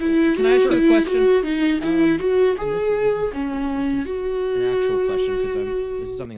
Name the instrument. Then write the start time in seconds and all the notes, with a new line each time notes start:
viola
0.00 E4
0.36 F#4
0.69 E4
1.06 F#4
1.42 D#4
1.83 E4
2.19 F#4
2.57 G#4
3.32 C#4
4.05 F#4